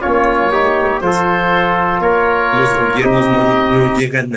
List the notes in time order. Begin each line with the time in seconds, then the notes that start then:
0.00 A#3 C#4 F4 C#5
0.51 D#4 G4
1.00 F3 F4 A4 C5
1.99 A#3 A#4 C#5
3.00 C4 D#4 G4 D#5